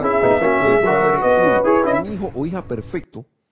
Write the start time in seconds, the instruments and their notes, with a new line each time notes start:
0.00 tuba C#4, trombone E4, horn G#4, trumpet E5
0.22 tuba B3, trombone D#4
0.40 tuba A#3, trombone C#4, horn F#4
0.62 tuba G#3, horn G#4
0.80 tuba F#3, trombone F#4, horn A#4
1.20 tuba B3, horn B4, trumpet D#5
1.43 tuba C#4
1.63 tuba E4, trombone G#4, trumpet C#5
1.83 tuba C#4, trombone E4, trumpet D#5
1.93 trumpet E5